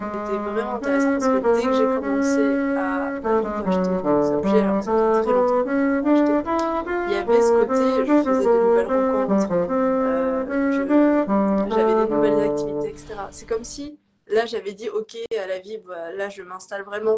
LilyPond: \new Staff \with { instrumentName = "bassoon" } { \time 4/4 \tempo 4 = 149 gis2 cis'4 c'8 ais8 | c'4 cis'2. | a8 gis8 fis4 d4 g4 | a4 b4 cis'4 d'4 |
e'4 f'4 ais4 c'4 | d'8 c'8 ais4 c'4 g8 f8 | c'2 cis'4 d'4 | g4 a4 d2 | }